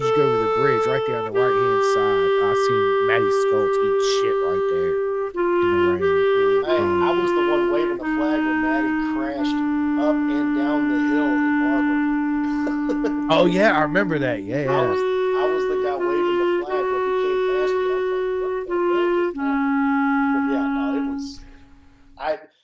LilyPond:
\new Staff \with { instrumentName = "clarinet" } { \time 4/4 \tempo 4 = 90 a'2 g'2~ | g'1 | f'4 g'4 f'2 | dis'2 d'2~ |
d'1~ | d'2 fis'2 | f'4 fis'2. | f'4 cis'2. | }